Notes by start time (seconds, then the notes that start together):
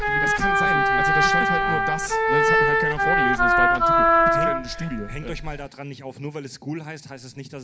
0.00 G#4
0.40 G4
2.09 A4
2.97 G4
3.37 F4
3.78 E4